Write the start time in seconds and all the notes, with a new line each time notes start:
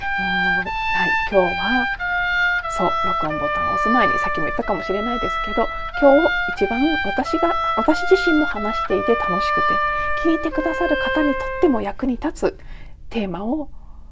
0.00 G5
0.65 A5
1.31 G5
1.99 F5
2.62 E5
3.29 D5
4.61 E5
5.92 F5
6.56 G5
7.24 E5
7.88 F5
8.55 E5
8.89 D5
10.51 C5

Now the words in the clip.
もうはい今日はそう録音ボタンを押す前にさっきも言ったかもしれないですけど今日一番私が私自身も話していて楽しくて聞いてくださる方にとっても役に立つテーマを